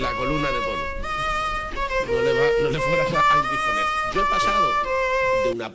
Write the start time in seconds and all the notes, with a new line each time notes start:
0.00 C#5
1.03 D#5
1.76 C#5
1.89 C5
2.07 A#4
2.77 C5
3.13 D5
3.43 D#5
4.15 D5
4.84 C5